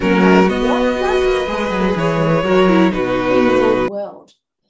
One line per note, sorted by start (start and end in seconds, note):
0.00 0.48 F#3
0.00 0.46 C#4
0.00 0.97 F#4
0.00 0.49 A#4
0.48 1.21 B3
0.48 0.95 B3
0.48 1.95 D#5
0.95 1.44 F#4
0.95 2.43 B4
1.24 1.47 A#3
1.47 1.69 G#3
1.47 2.44 G#4
1.69 1.94 F#3
1.95 2.43 E3
1.95 2.93 C#5
2.43 2.92 F#3
2.43 2.68 F#4
2.43 2.91 A#4
2.68 2.90 E4
2.90 3.88 B2
2.90 3.88 D#4
2.90 3.88 F#4
2.90 3.88 B4